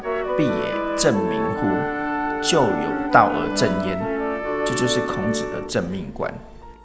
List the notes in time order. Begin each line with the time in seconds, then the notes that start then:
0.00 A#3 F#4 C#5 E5
0.23 B3 B4 D5
0.47 A3
0.67 G#3 E4
1.11 A3 A4 C#5
1.52 D3 D4 F#5
2.66 D4
2.87 C#4
3.08 B3 B4
3.32 A3
3.49 G3 E5
3.96 A3 C#4 A4
4.18 D5
4.41 D3 F#4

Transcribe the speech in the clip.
必也正明乎？就有道而正焉。这就是孔子的正命观。